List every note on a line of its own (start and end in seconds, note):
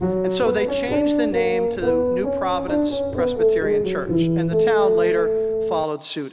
0.01 0.44 F#3
0.44 0.67 B3
0.67 0.90 C#4
0.91 1.32 D4
1.32 1.77 A#3
1.82 2.23 B3
2.23 2.68 C#4
2.68 2.90 D4
2.90 3.13 C#4
3.16 3.36 B3
3.36 3.59 A3
3.62 3.83 G#3
3.83 4.06 F#3
4.08 4.51 E3
4.51 5.84 A3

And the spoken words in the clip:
And so they changed the name to New Providence Presbyterian Church, and the town later followed suit.